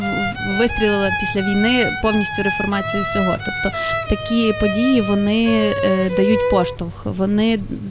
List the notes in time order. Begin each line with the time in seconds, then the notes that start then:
0.00 F5
0.34 F#5
0.68 G#5
1.37 F#5
2.03 G#5
2.71 E5
3.39 F#5
3.72 E5
4.04 D#5
5.44 C#5
6.08 B4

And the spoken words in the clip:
вистрілила після війни повністю реформацію всього. Тобто такі події вони е, дають поштовх, вони